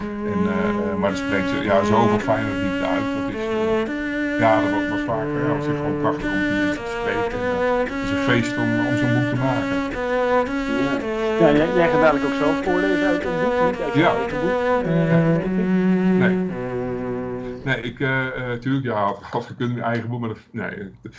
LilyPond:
\new Staff \with { instrumentName = "cello" } { \time 4/4 \tempo 4 = 109 gis2 cis'4 gis4 | cis'2 a4 d'4~ | d'4~ d'16 d2 d'8.~ | d'16 ais4 b4 cis'4 d'8.~ |
d'4 cis'4 b4 cis'4 | a4 b4 cis'4 d'4 | b4 ais4 b4 e4 | fis2 b,2 | }